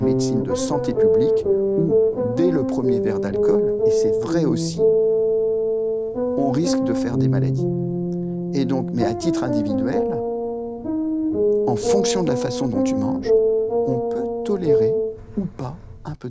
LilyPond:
\new Staff \with { instrumentName = "tuba" } { \time 4/4 \tempo 4 = 127 c4 c'8 b8 a4 g4 | a8 b8 c'4 g4 gis4 | a4 e4 a2~ | a4 b4 c'4 c4 |
f2. f'8 e'8 | d'8 c'8 ais2 dis'4 | gis4 ais4 b4 c'4 | a4 ais2 a4 | }